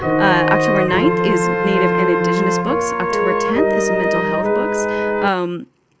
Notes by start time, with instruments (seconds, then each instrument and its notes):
0.00 tuba D#3, trombone F#4, horn C5, trumpet D#5
0.88 tuba F3, trombone F4, horn A4, trumpet C5
2.66 tuba A#3, horn A#4, trumpet C#5
3.10 tuba G#3
3.54 tuba G3, trombone D#4, trumpet D#5
4.41 tuba G#3, horn G#4, trumpet B4